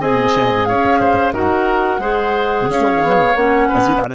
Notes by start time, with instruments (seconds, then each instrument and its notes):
0.00 bassoon C4, clarinet G#4, oboe D#5, flute G#5
0.65 bassoon C#4, oboe C#5, flute F5
0.99 oboe C5
1.33 bassoon D#4, clarinet F#4, oboe A#4, flute F#5
1.98 bassoon G#3, clarinet G#4, oboe C5
2.69 bassoon C#4, oboe C#5, flute F5
3.02 bassoon B3
3.35 bassoon A#3, clarinet C#4, flute F#5
3.68 bassoon B3, oboe B4